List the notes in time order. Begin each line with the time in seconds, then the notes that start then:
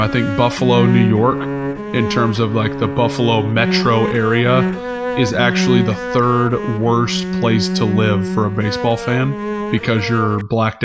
0.00 C#4
0.58 F#3
1.18 C#3
1.76 G#3
2.38 C#3
3.55 F#3
3.85 G#3
4.17 A#3
4.43 F#3
4.73 B3
5.32 F#3
5.93 B3
6.23 A#3
6.51 G#3
6.85 F#3
8.61 B3
8.91 A#3
9.20 G#3
9.79 A#3